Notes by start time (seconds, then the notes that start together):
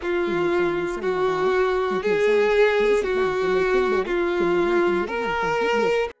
0.02 F4
1.01 F#4
2.02 G#4
3.03 F#4
4.05 F4
5.07 A#4